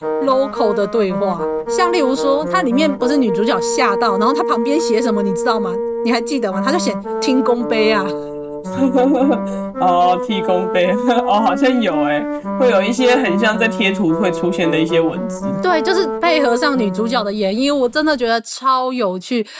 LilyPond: \new Staff \with { instrumentName = "bassoon" } { \time 4/4 \tempo 4 = 111 dis8 gis8 ais8 gis8 g8 dis8 ais4 | dis8 f8 g8 dis8 ais2~ | ais1 | g4 a4 d2 |
fis4 g4 c'8 b8 a4 | b4 cis'4 d'4 g4 | a8 g8 fis4 e4 d8 e8 | fis8 g8 a4 b4 fis4 | }